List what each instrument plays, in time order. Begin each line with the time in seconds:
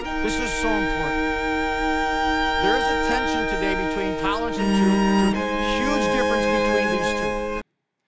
0.00 cello D#4, viola D#4, violin A#4 G5
4.56 cello G3, violin A#5
5.34 cello G#3, violin C5 G#5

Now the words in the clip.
This is so important. There is a tension today between tolerance and truth, truth, huge difference between these two.